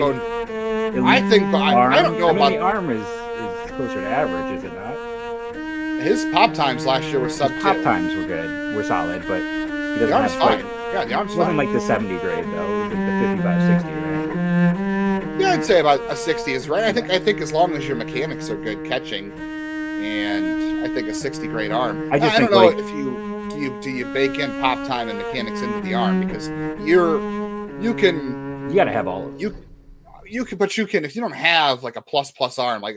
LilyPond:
\new Staff \with { instrumentName = "cello" } { \time 4/4 \tempo 4 = 65 ais8 a8 g4 a4 ais4 | c'4 ais4 dis'4 dis4 | dis'4 d'4 dis'8 d'8 c'8 ais8 | gis4 ais8 gis8 g8 f8 dis8 f8 |
g8 dis8 ais4 dis2~ | dis4 dis'2 dis4 | gis2 cis'4 ais8 gis8 | fis8 dis8 gis4 cis2 | }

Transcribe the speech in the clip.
Bone, I think, but I, I, don't know I mean, about the arm is is closer to average, is it not? His pop times last year were sub. His pop two. times were good, were solid, but he doesn't the arm's have fine. Like, yeah, the arm's wasn't fine. like the seventy grade though. It was like the 55, 60, right? Yeah, I'd say about a sixty is right. I think I think as long as your mechanics are good catching, and I think a sixty grade arm. I just I, don't know like, if you do you do you bake in pop time and mechanics into the arm because you're you can you got to have all of it. You you can, but you can if you don't have like a plus plus arm like